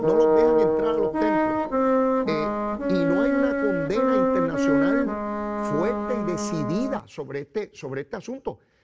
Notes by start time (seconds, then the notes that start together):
0.00 D#3
1.12 D#4
1.70 C4
2.25 G#3
2.78 C#4
3.94 C4
4.51 C#4
5.05 G#3